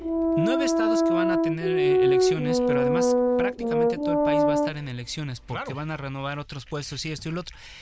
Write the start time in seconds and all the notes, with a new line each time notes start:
0.00 E4
1.60 F#4
2.36 B3
3.58 A#3
3.95 D4